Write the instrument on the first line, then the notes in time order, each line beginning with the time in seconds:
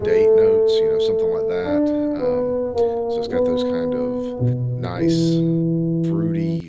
tuba
0.00 A3
1.64 D4
2.19 B3
2.74 A#3
3.31 B3
4.39 B2
4.98 E3